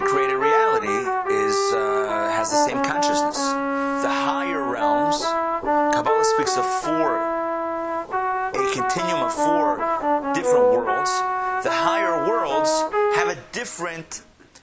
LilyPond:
\new Staff \with { instrumentName = "trombone" } { \time 4/4 \tempo 4 = 144 g'4 a'4 g'8 fis'8 g'4~ | g'4 e'4 d'8 cis'8 d'4 | cis'2.~ cis'8 d'8~ | d'8 e'4 d'4 a'4 fis'8~ |
fis'8 e'2. fis'8~ | fis'8 g'8 fis'8 e'4 d'4 e'8 | d'8 cis'8 b4 fis'2 | e'2 dis'4 gis'4 | }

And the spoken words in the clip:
created reality is uh, has the same consciousness. The higher realms, Kabbalah speaks of four, a continuum of four different worlds. The higher worlds have a different